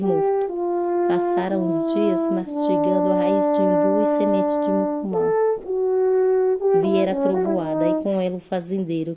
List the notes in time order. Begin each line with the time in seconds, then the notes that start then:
0.00 G4
0.48 F4
1.47 E4
2.45 D4
5.11 A4
5.65 F#4
6.60 G4
6.83 E4
7.09 C#4
7.33 F#4
7.45 E4
7.58 D#4